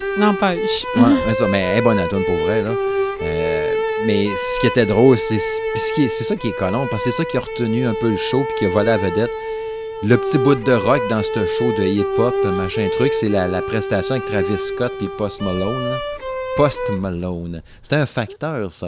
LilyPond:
\new Staff \with { instrumentName = "violin" } { \time 4/4 \tempo 4 = 113 g'4 a'8 b'8 c''4 b'4 | a'4 g'4 a'2 | b'4 a'2. | b'2 a'2~ |
a'2. g'4 | b'4 a'4. g'4. | a'4 g'2.~ | g'4 d''4. c''4 b'8 | }